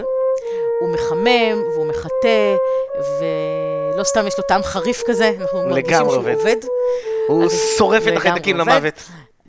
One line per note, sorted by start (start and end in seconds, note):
0.00 0.41 C5
0.41 2.06 A#4
2.06 2.87 C5
2.87 4.75 C#5
4.75 4.96 B4
4.98 5.37 A#4
5.37 5.79 C#5
5.80 6.21 B4
6.21 6.62 A4
6.63 7.02 B4
7.02 8.27 A4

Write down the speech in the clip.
הכל. הוא מחמם והוא מחטא, ולא סתם יש לו טעם חריף כזה, אנחנו מרגישים שהוא עובד. עובד. הוא שורף את החיידקים. למוות.